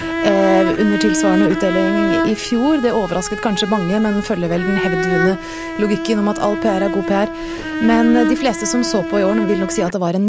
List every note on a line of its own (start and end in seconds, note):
0.00 0.75 E4
0.76 1.52 D#4
1.53 2.28 E4
2.28 4.56 G#4
4.57 5.30 F#4
5.30 7.57 E4
7.62 8.34 D#4
8.34 9.86 E4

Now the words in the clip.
eh, under tilsvarende utdeling i fjor. Det overrasket kanskje mange, men følger vel den hevdvunne logikken om at all PR er god PR. Men de fleste som så på i år, vil nok si at det var en